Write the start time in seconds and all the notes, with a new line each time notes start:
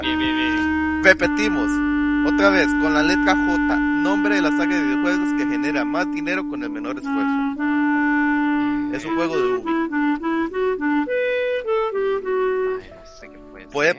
0.00 D#4
1.17 D4
7.01 C#4
7.55 D4
9.05 E4
9.29 F#4
9.63 E4
9.88 D4
10.19 E4
10.50 F#4
10.77 D4
11.06 B4
11.64 A4
11.92 G4
12.21 F#4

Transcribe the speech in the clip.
Bien, bien, bien. Repetimos. Otra vez, con la letra J, nombre de la saga de videojuegos que genera más dinero con el menor esfuerzo. Es un Eh, juego de Ubi. Mae, no sé qué puede Puede ser.